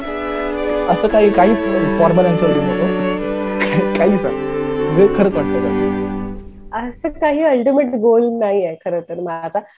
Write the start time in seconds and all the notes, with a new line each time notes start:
0.00 B3 D4 G#4 E5
0.57 D5
1.07 A3 E4 A4 C#5
1.64 G3
2.12 F#3 D4 D5
2.68 C#5
3.18 G3 B4
3.72 G4
4.25 D3 C4 A4
4.77 F#4
5.28 G2 B3 D4 G4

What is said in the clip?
असं काही काही फॉर्मल आन्सर देऊ नको. काही सांग. जे खरंच वाटतं असं काही अल्टिमेट गोल नाही आहे खरं तर माझा.